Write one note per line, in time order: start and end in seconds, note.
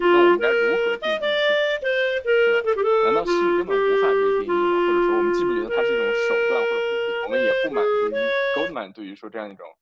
0.00 0.38 F4
0.38 0.99 A#4
1.01 1.21 D#5
1.21 1.81 D5
1.81 2.22 C5
2.24 2.64 A#4
2.64 2.74 A4
2.76 2.83 G4
2.83 3.23 A4
3.24 3.64 F4
3.67 4.45 G4
4.45 5.67 F4
5.67 7.29 A#4
7.29 7.69 C5
7.70 8.11 G#4
8.11 8.72 C#5